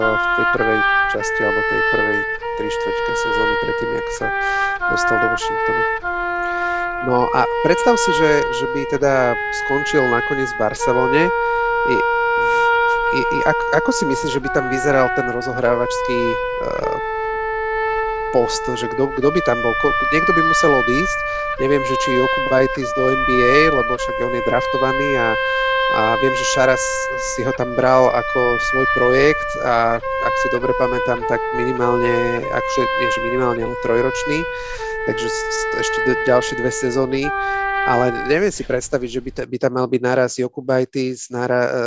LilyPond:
\new Staff \with { instrumentName = "oboe" } { \time 4/4 \tempo 4 = 50 f'8 g'8 a'4 ais'4. g'8 | f'8 a'8 f'4 ais'4. gis'8~ | gis'4 ais'2. | fis'4 b'4 a'2 |
d''2 c''4 d''4 | c''2. d''4~ | d''4 c''8 b'8 a'8 b'8 c''4 | b'4 a'2 g'4 | }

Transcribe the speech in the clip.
v tej prvej časti alebo tej prvej tri štvrťke sezóny predtým, jak sa dostal do Washingtonu. No a predstav si, že, že by teda skončil nakoniec v Barcelone. I, i, i, ako, ako si myslíš, že by tam vyzeral ten rozohrávačský uh, post, že kto, by tam bol, niekto by musel odísť, neviem, že či Jokubaitis do NBA, lebo však on je draftovaný a, a viem, že Šaras si ho tam bral ako svoj projekt a ak si dobre pamätám, tak minimálne, akože nie, že minimálne, ale trojročný, takže ešte ďalšie dve sezóny, ale neviem si predstaviť, že by, ta, by tam mal byť naraz Jokubaitis nara, e,